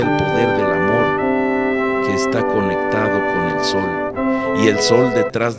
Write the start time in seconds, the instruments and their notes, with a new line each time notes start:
0.00 tuba D3, trombone D4, horn G4, trumpet G5
0.31 tuba B3
0.60 trumpet D5
1.17 tuba C4, trumpet E5
1.76 trombone C4
2.34 tuba B3, trombone D4, trumpet D5
4.14 trombone C4, tuba C4, trumpet E5
4.43 horn A4
4.71 tuba G#3, trombone B3, horn B4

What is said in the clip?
el poder del amor que está conectado con el sol y el sol detrás